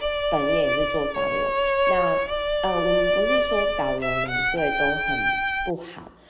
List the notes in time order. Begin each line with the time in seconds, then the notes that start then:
0.00 D5
1.14 C#5
2.28 D5
4.01 E5
4.28 F#5
4.56 G5